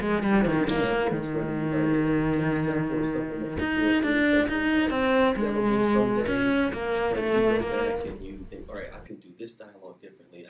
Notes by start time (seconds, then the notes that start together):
0.00 G#3
0.22 G3
0.45 D#3
0.67 A#3
1.11 D#3
3.59 D#4
4.03 D4
4.48 D#4
4.90 C4
5.36 G#3
6.27 C#4
6.72 A#3
7.15 A3
7.60 A#3